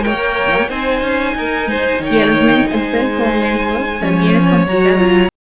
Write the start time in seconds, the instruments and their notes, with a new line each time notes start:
0.00 viola A#4, violin C#5 G5
0.06 cello A#3
0.69 cello C4, viola D#4, violin C5 G#5
1.01 cello C#4
1.34 cello D#4, violin A#4
1.69 violin C5
1.99 cello D#3, violin C#5
2.05 violin G5
2.67 cello G#3, violin C5 G#5
4.00 cello F3, viola C#4, violin C#5
4.66 cello F#3, viola F#4, violin A#5
4.97 viola F4